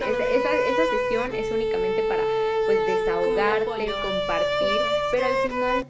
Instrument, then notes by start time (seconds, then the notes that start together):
violin
0.00 B4
1.30 A4
3.87 D5
5.16 C5
5.50 B4